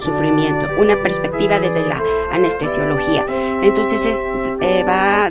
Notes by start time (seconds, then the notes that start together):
0.00 D3 D4 F#4 D5
0.67 G3 G4 B4
1.02 F3
1.31 E3 G#4 E5
1.63 D5
1.96 A3 E4 A4 C5
2.27 F4
2.60 B3 E4 G4 D5
2.94 D4
3.27 C4 E5
4.58 B3 D4 D5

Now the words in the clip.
sufrimiento, una perspectiva desde la anestesiología. Entonces, es, eh, va